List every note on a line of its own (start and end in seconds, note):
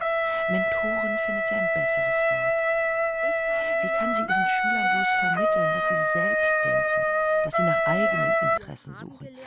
0.00 4.28 E5
4.28 5.35 F#5
5.36 7.50 D#5
7.52 8.58 E5